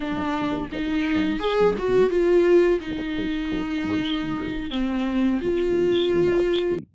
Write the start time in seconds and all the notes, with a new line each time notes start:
0.00 D4
0.72 D#4
1.39 G#4
1.78 F#4
2.10 F4
2.80 D#4
4.70 C4
5.41 F4